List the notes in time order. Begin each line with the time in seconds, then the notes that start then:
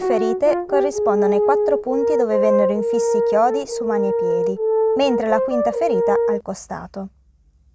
0.00 F#4
0.45 F4
0.69 G4
0.91 G#4
1.85 A#4
2.29 C5
2.74 A#4
3.41 A4
3.68 A#4
4.56 A4
5.01 A#4
5.28 C5
5.50 D5
5.72 A#4